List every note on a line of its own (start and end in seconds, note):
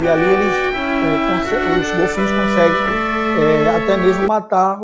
0.00 0.71 B3
0.00 0.73 F#4
0.00 0.72 D5
0.00 1.45 G5
0.72 1.44 C#4
0.72 1.44 E4
0.72 1.79 E5
1.44 2.17 D4
1.44 1.79 F#4
1.44 2.16 F#5
1.80 2.15 A4
1.80 3.57 D5
2.15 2.88 G3
2.15 2.86 B4
2.15 4.28 E5
2.88 4.28 A3
2.88 3.94 A4
3.57 4.28 C#5
3.94 4.28 G4